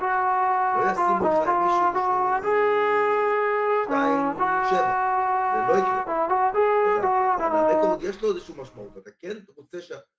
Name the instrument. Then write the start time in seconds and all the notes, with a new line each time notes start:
trombone
0.00 F#4
0.96 F4
1.22 D#4
1.45 F4
1.94 F#4
2.43 G#4
3.87 C#4
4.38 F#4
6.07 E4
6.28 F#4
6.53 G#4
7.02 F#4
7.39 E4
7.50 D#4